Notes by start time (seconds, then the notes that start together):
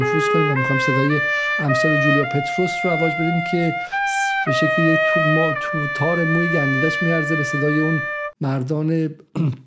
0.00 G#4
0.55 C5
1.09 D5
1.67 D#5
2.23 F5
3.91 G5
4.46 D#5
5.55 D5